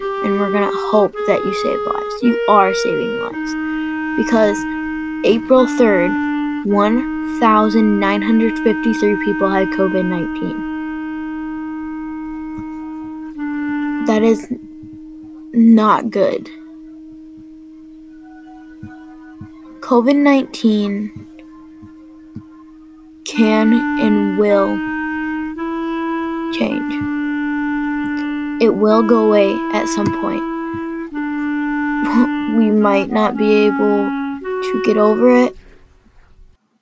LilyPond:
\new Staff \with { instrumentName = "clarinet" } { \time 4/4 \tempo 4 = 54 g'4 gis'4 ais'4 dis'4~ | dis'4 d'4 dis'2~ | dis'1 | d'4 dis'2.~ |
dis'1~ | dis'4 d'4 dis'4 e'4 | d'2 e'2 | d'4. cis'16 b16 cis'4 fis'4 | }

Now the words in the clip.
and we're going to hope that you save lives. You are saving lives. because April 3rd, 1,953 people had COVID 19. That is not good. COVID 19 can and will change. It will go away at some point. We might not be able to get over it